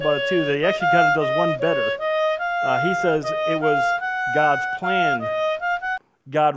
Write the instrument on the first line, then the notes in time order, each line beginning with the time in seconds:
clarinet
0.00 C#5
0.61 D#5
0.80 F5
1.18 D#5
1.59 C#5
1.98 D#5
2.38 F5
3.22 D#5
3.60 F5
4.00 F#5
4.82 F5
5.19 D#5
5.59 F5
5.80 F#5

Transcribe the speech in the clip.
about it too, that he actually kind of does one better. Uh, he says it was God's plan. God